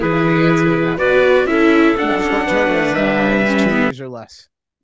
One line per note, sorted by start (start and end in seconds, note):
0.00 0.97 E3
0.00 0.98 E4
0.00 0.97 G#4
0.00 0.98 B4
0.97 1.45 B3
0.97 1.47 F#4
0.97 1.46 B4
0.97 1.46 D5
1.45 1.94 C#4
1.45 1.96 E4
1.45 2.45 A4
1.45 1.95 E5
1.97 2.21 D4
1.97 3.45 D4
1.97 2.95 F#5
2.23 2.47 C#4
2.45 2.67 B3
2.45 3.90 B4
2.67 2.92 A3
2.95 3.90 G3
2.95 3.90 E5
3.47 3.69 C#4
3.69 3.90 B3